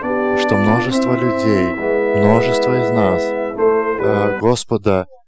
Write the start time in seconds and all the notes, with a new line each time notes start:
0.00 B3 D4 G4 D5
0.49 F4
0.88 C4 E4 E5
1.78 G#3 B3
3.54 A3 C5
3.98 G3 B3 B4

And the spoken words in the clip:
что множество людей, множество из нас э, Господа